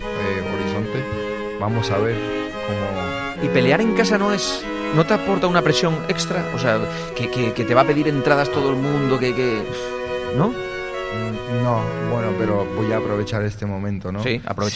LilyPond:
<<
  \new Staff \with { instrumentName = "violin" } { \time 4/4 \tempo 4 = 143 dis''2 c''2 | ais'8 gis'8 dis''2 f''4 | b'4 ais'4 dis''4 e''4~ | e''4 dis''4 e''2~ |
e''4 dis''4 cis''4 dis''4~ | dis''4 e''4 fis''4 dis''4~ | dis''4 fis''4 e''4 dis''4 | cis''2 b'2 | }
  \new Staff \with { instrumentName = "violin" } { \time 4/4 b'4 ais'4 gis'2 | g'4 gis'4 c''4 cis''4 | gis'4 fis'2 b'4 | cis''4 b'2.~ |
b'2~ b'8 ais'8 b'4~ | b'2 cis''4 b'4~ | b'4 cis''2 b'4~ | b'4 ais'4 fis'2 | }
  \new Staff \with { instrumentName = "viola" } { \time 4/4 gis'4 dis'2. | cis'4 dis'4 gis'2 | cis'2 b8 cis'8 dis'4 | cis'4 fis'4 gis'2~ |
gis'4 fis'4 e'4 fis'4~ | fis'4 gis'4 fis'2~ | fis'1 | gis'4 fis'8 e'8 dis'2 | }
  \new Staff \with { instrumentName = "cello" } { \time 4/4 gis4 g4 gis2 | ais4 c'4 gis4 cis'4 | f4 fis4 b8 ais8 gis4 | ais4 b4 e2~ |
e4 b4 cis'4 b4 | ais4 gis4 ais4 b4~ | b4 ais2 b4 | e4 fis4 b,2 | }
>>